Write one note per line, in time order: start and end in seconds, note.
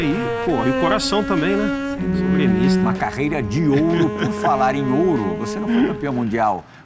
0.00 0.50 A#3
0.50 0.98 C4
0.98 1.97 C#4
1.97 2.97 F#3
2.98 6.23 G#3